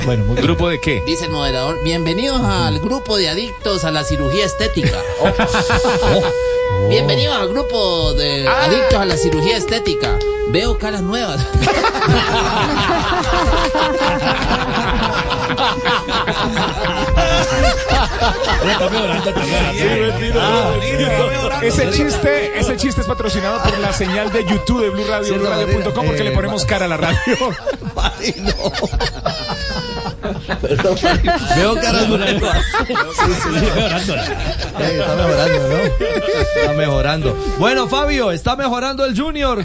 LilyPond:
\new Staff \with { instrumentName = "violin" } { \time 4/4 \tempo 4 = 50 b'2. cis''4 | b'2. c''8 ais'8 | gis'4 g'2 c''4 | b'2 c''4 ais'4~ |
ais'4 c''4 gis'4 cis''4 | c''2. ais'4~ | ais'1~ | ais'4 c''4 d''4 g'4 | }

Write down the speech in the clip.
Bueno, muy bien. ¿Grupo de qué? Dice el moderador, bienvenidos al grupo de adictos a la cirugía estética. Bienvenidos al grupo de adictos a la cirugía estética. Veo caras nuevas. Ah, ese chiste, ese chiste es patrocinado por la señal de YouTube de Blue Radio, BlueRadio.com, porque eh, le ponemos cara a la radio. Veo caras nuevas. Mejorándola. Eh, está mejorando, ¿no? Está mejorando. Bueno, Fabio, está mejorando el Junior.